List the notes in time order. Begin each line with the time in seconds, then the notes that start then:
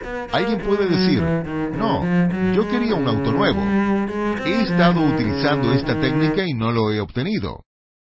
0.03 B3
0.29 A#3
0.61 G#3
0.87 F#3
1.17 E3
1.45 D#3
1.74 C#3
2.01 F3
2.31 F#3
2.59 G#3
2.93 C#3
3.51 G3
4.08 G#3
4.38 C4
4.67 F3
4.95 D#3
5.26 C#3
5.83 D#3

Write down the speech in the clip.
Alguien puede decir, no, yo quería un auto nuevo. He estado utilizando esta técnica y no lo he obtenido.